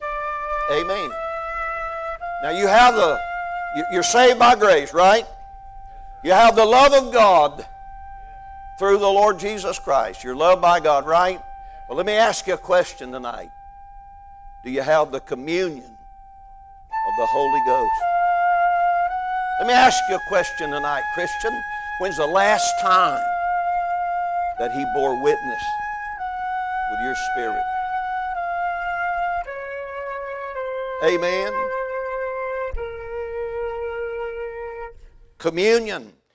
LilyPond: \new Staff \with { instrumentName = "flute" } { \time 4/4 \tempo 4 = 55 d''4 e''4 f''2 | g''1~ | g''1~ | g''2.~ g''8 a''8~ |
a''8 f''4 fis''4 gis''4.~ | gis''8 f''2 fis''8 gis''4 | fis''2 f''4 cis''4 | c''2 ais'2 | }